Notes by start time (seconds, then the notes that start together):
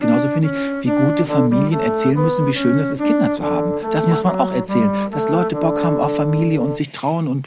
0.00 D4
0.42 C#4
0.85 D4
1.27 D3
1.50 G3
1.70 A3
2.14 B3
2.53 C#4
2.98 D4
3.39 D3
3.81 A3
4.24 F#3
4.67 G3
5.10 A3
5.51 D3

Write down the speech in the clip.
Genauso finde ich, wie gute Familien erzählen müssen, wie schön es ist, Kinder zu haben. Das muss man auch erzählen, dass Leute Bock haben auf Familie und sich trauen und